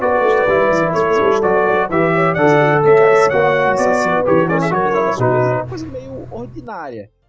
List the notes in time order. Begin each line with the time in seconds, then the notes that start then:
0.00 B3 F#4 B4 D5
0.21 A3
0.48 G3 E4
0.69 E3
0.93 A3 A4 C#5
1.20 G3
1.42 F#3 F#4 D5
1.89 E3 G4 B4 E5
2.14 C#5
2.33 D3 A4 D5 F#5
2.83 A3 C#5 E5
3.29 A#3 F#4 F#5
3.78 B3 D5
4.02 B4
4.25 E3 G4 C#5
4.48 C#4 A#4 D5
4.61 G#4 E5
4.70 F#3 F#4 A#4 C#5
4.94 E4
5.17 B2 D#4 F#4 B4